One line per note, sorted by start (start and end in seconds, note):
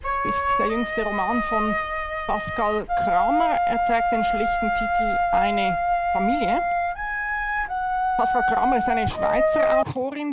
0.03 0.68 C#5
0.68 2.82 D#5
2.88 6.95 F5
6.95 7.66 G#5
7.67 9.10 F#5
9.14 9.83 D#5